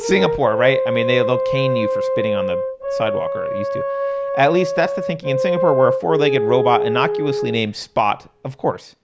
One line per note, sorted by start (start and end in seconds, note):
0.00 0.40 A#4
0.41 2.80 C5
2.80 5.20 C#5
5.23 6.02 C5
6.02 7.62 G#4